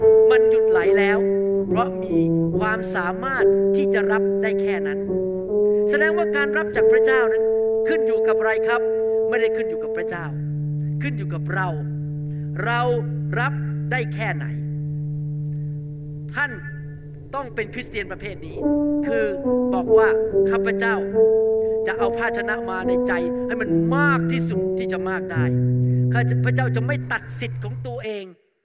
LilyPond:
\new Staff \with { instrumentName = "tuba" } { \time 4/4 \tempo 4 = 71 a4 g4 fis8 e8 fis4 | g2 fis8 gis4. | a1 | d1~ |
d1~ | d2 d'8 cis'8 b8 a8 | g4 a4 ais4 b4 | e4 fis4 b,2 | }